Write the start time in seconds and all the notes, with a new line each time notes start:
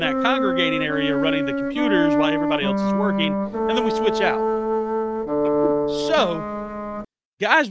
0.00 C4
0.87 C#4
1.74 D4
2.61 G3
3.52 A3
5.25 D3
6.16 G#3